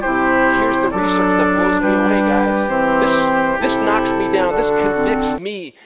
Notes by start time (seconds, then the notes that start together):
0.00 C3 E4 G4 C5
0.90 F#3 D4 A4 D5
1.80 G3 G4 B4
2.67 E3 C4 C5
3.58 C3 E4 A4
4.48 D3 D4 F#4
4.94 C4